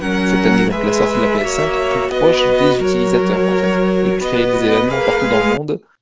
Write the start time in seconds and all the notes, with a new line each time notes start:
0.00 F#3 C#4 A#4 F#5
0.70 G#3 G#4 B4 E5
1.40 A#3 F#4 C#5
2.09 B3 B4 D#5
2.78 F#3 A#4 C#5
4.18 B3 B4 D#5
4.88 A#3 G#4 F5
5.21 G#3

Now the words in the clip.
cette année, donc la sortie de la PS5, plus proche des utilisateurs, en fait, et créer des événements partout dans le monde